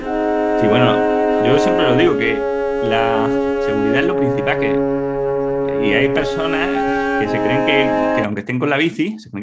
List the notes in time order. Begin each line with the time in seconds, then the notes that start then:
0.00 C4 D#4 G#4 F#5
2.08 C#4 F5
4.13 C#3
6.22 C#4
6.72 G5
7.22 C4 D#4 G#5